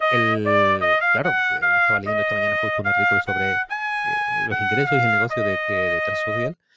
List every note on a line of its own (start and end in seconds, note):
0.00 0.41 D#5
0.44 0.80 D5
0.80 1.00 D#5
1.00 1.21 F5
1.23 1.61 F#5
1.61 2.01 F5
2.05 2.83 D#5
2.83 3.24 F5
3.26 3.67 F#5
3.69 4.50 G#5
4.50 4.87 F#5
4.87 5.28 F5
5.29 6.52 D#5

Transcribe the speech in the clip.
El, claro, eh, yo estaba leyendo esta mañana justo un artículo sobre eh, los ingresos y el negocio de, de, Social